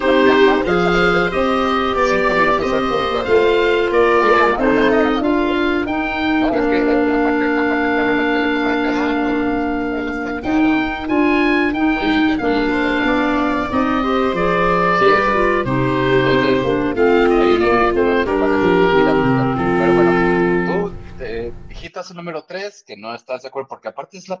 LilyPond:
<<
  \new Staff \with { instrumentName = "oboe" } { \time 4/4 \tempo 4 = 92 c''4 f''4 dis''4 d''4 | dis''4 f''4 d''4 c''8 dis''8 | f''4 g''4 f''2~ | f''1 |
g''4 gis''4 g''4 f''4~ | f''4 dis''4 d''2 | c''2 f''8 dis''8 d''8 c''8 | ais'2 a'2 | }
  \new Staff \with { instrumentName = "viola" } { \time 4/4 g'4 c''2 d''4 | c''2 ais'4 a'4 | ais'1~ | ais'1~ |
ais'2.~ ais'8 c''8 | d''4. c''4. b'4 | g'2 f'2 | g'2 f'2 | }
  \new Staff \with { instrumentName = "clarinet" } { \time 4/4 dis'4 gis'4 g'2~ | g'4 f'2 dis'4 | f'4 dis'4 d'2~ | d'1 |
dis'4 f'4 dis'4 d'4~ | d'4 dis'8 g'8 gis'4 g'8 f'8 | dis'4. d'8 c'4 ais8 c'8 | d'4 c'2. | }
  \new Staff \with { instrumentName = "tuba" } { \time 4/4 c'4 f4 c'4 b4 | c'8 ais8 a4 ais4 c'4 | d'4 dis'4 ais2~ | ais1 |
dis'4 d'4 dis'4 ais4 | b4 c'4 f4 g4 | c4 c'8 ais8 a4 ais8 a8 | g8 f8 dis8 c8 f2 | }
>>